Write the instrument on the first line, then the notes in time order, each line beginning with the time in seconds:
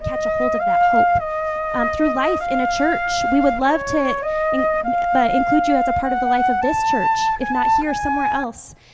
flute
0.00 D#5
0.59 F5
1.19 D#5
2.40 F5
3.63 C#5
4.22 D#5
4.83 F5
6.03 F#5
6.61 A5
7.40 G#5
7.52 A5
7.86 G#5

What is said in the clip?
catch a hold of that hope. Um, through life in a church, we would love to in, uh, include you as a part of the life of this church, if not here, somewhere else.